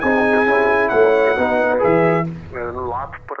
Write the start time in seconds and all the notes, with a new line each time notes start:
0.00 C4 D#4 G#4 G#5
0.45 C#4 E4
0.88 A3 C#5 F#5
1.36 B3 D#4 B4
1.79 E3 G#4 E5